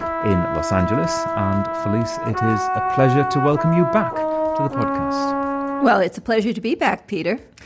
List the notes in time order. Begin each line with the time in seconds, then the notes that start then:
0.00 E4
2.33 F#4
3.53 E4
4.12 D#4
4.70 C#4